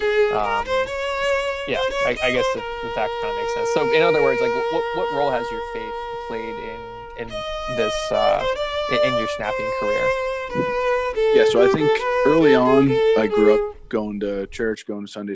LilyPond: \new Staff \with { instrumentName = "violin" } { \time 4/4 \tempo 4 = 140 gis'4 ais'8 c''8 cis''2 | c''8 cis''8 dis''8 c''8 ais'2~ | ais'1~ | ais'1~ |
ais'4 dis''2 d''8 c''8 | d''2 c''2~ | c''8 b'4. a'4 g'8 a'8 | b'4 a'8 gis'8 a'4 gis'4 | }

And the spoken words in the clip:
um yeah i, I guess if, if that kind of makes sense so in other words like what what role has your faith played in in this uh in your snapping career yeah so i think early on i grew up going to church going to sunday